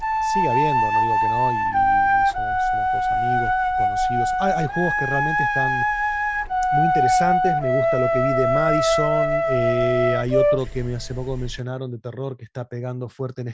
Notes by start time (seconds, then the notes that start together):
0.00 A5
1.73 G5
2.33 F#5
4.68 G#5
6.47 F#5
7.60 E5
10.30 D5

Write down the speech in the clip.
Sigue habiendo, no digo que no, y, somos, somos todos amigos, conocidos. Hay, juegos que realmente están muy interesantes. Me gusta lo que vi de Madison. Eh, hay otro que me hace poco mencionaron de terror que está pegando fuerte en